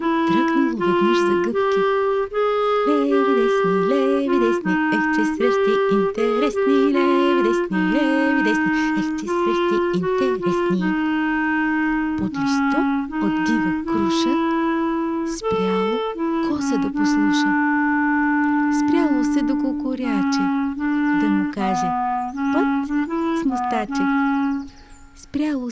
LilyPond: \new Staff \with { instrumentName = "clarinet" } { \time 4/4 \tempo 4 = 78 e'4 f'4 g'4 gis'4 | g'4. f'8 dis'4 g'4 | gis'8 g'8 f'4 dis'2 | f'4 fis'8 f'8 dis'2 |
cis'4 dis'4 e'2 | a'4 e'8 cis'8 d'2~ | d'2 cis'4 d'4 | b4 cis'8. d'16 e'8 b8 cis'4 | }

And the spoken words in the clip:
тръгнало веднъж за гъбки. Леви, десни, леви, десни, ех, че срещи интересни, леви, десни, леви, десни, ех, че срещи интересни. Под листо от дива круша спряло коса да послуша. Спряло се до кукуряче, да му каже «Бът!» с мустаче. Спряло